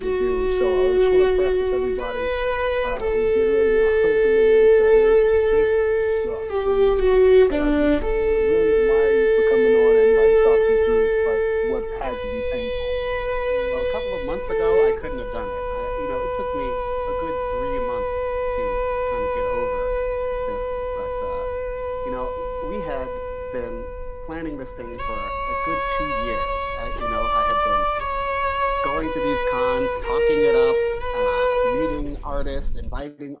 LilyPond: \new Staff \with { instrumentName = "viola" } { \time 4/4 \tempo 4 = 60 fis'2 b'4 a'4~ | a'2~ a'8 g'8 fis'8 d'8 | a'1 | b'2~ b'8 a'8 b'4~ |
b'1~ | b'1~ | b'4 cis''2 d''4 | cis''4 b'4 ais'4 b'4 | }